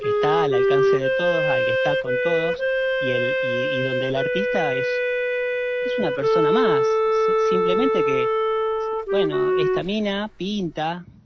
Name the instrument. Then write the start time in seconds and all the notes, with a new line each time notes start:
clarinet
0.00 G#4
0.49 G4
1.00 C5
2.05 B4
2.58 C5
4.14 B4
6.20 A4
9.06 G4
9.29 F#4